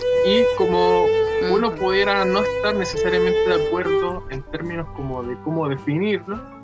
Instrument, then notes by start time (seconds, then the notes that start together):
violin
0.00 B4
0.57 A4
1.77 B4
2.93 A4
3.84 G4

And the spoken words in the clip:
Y como uno Ujú. pudiera no estar necesariamente de acuerdo en términos como de cómo definirlo,